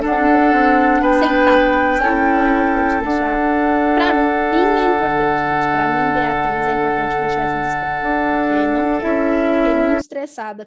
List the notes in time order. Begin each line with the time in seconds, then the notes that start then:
0.00 D4 A4 F#5
0.53 C4
1.01 B3 B4 G5
2.02 C#4 E4 A4
3.01 D4 F#5
5.02 D3
8.01 D4
9.01 C#4 E4 E5